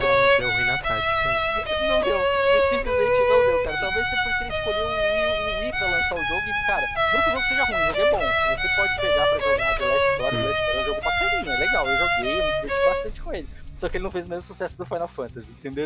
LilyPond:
\new Staff \with { instrumentName = "violin" } { \time 4/4 \tempo 4 = 147 cis''4 fis''4 e''2 | dis''4 cis''2 b'4~ | b'4 fis''2 dis''4~ | dis''2 fis''4 gis''4~ |
gis''4 e''4 fis''4 e''8 d''8 | e''4 fis''4 d''4 cis''8 e''8 | cis''4 dis''2 f''4 | fis''4 f''4 dis''4 cis''4 | }